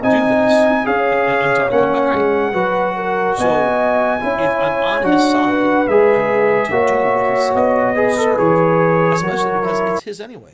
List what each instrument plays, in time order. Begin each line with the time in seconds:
0.00 tuba C4, trombone D#4, horn D#5, trumpet G#5
0.84 tuba C#4, trombone G#4, horn C#5, trumpet F5
1.69 tuba A#3, trombone C#4, trumpet F#5
2.13 tuba G#3
2.52 tuba F#3, trombone F#4, horn B4
2.96 horn A#4
3.37 tuba B3, horn D#5, trumpet G#5
4.20 tuba C#4, trombone E4, horn C#5
5.03 tuba D4, trombone F#4, trumpet F#5
5.46 horn B4
5.87 tuba G#3, trombone G#4, trumpet E5
6.70 tuba A#3, trombone F#4, horn C#5
7.55 tuba B3, trumpet D#5
7.95 trombone G#4, horn B4
8.16 trombone A4
8.37 tuba E3, trombone G#4, trumpet C#5
9.20 tuba F#3, trombone F#4, horn A#4
9.63 trombone E4